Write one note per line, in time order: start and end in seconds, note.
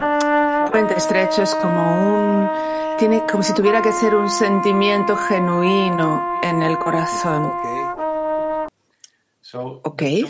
0.00 0.71 D4
0.72 3.61 D#4
3.64 7.97 F4
7.97 8.68 D#4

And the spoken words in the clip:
puente estrecho es como un tiene como si tuviera que ser un sentimiento genuino en el corazón. Ok,